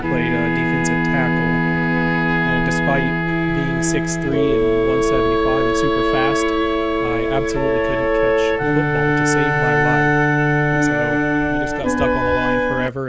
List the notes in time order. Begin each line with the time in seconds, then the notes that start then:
0.00 E3 B3 G#4 E5
3.26 E4
4.32 A3 C#5
7.54 A4 C#5
8.58 D3 D4 F#5
10.72 D4
11.83 B3 B4 G#5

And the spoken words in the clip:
played uh, defensive tackle. Uh, despite being 6'3 and 175 and super fast, I absolutely couldn't catch a football to save my life. So I just got stuck on the line forever